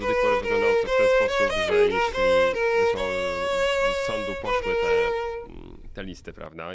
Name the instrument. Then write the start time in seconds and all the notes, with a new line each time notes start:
violin
0.00 B4
0.43 A#4
0.86 C5
1.28 C#5
1.50 D#5
1.69 G#4
1.90 A#4
2.13 C5
2.53 A#4
2.96 C#5
4.45 B4
4.62 A#4